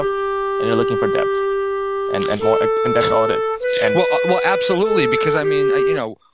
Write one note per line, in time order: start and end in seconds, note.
0.00 2.37 G4
2.38 3.58 A4
3.59 4.79 B4
4.81 5.41 A4
5.41 5.98 G4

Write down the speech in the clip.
and they're looking for depth, and and more and that's all it is. And well, uh, well, absolutely, because I mean, you know,